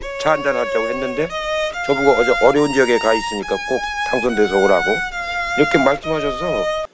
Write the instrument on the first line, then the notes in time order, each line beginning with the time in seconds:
violin
0.02 C#5
1.29 D#5
1.73 F5
2.55 A#5
3.42 G#5
4.29 F#5
5.11 F5
6.03 D#5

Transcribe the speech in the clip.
차 한잔 하자고 했는데 저보고 어제 어려운 지역에 가 있으니까 꼭 당선돼서 오라고 이렇게 말씀하셔서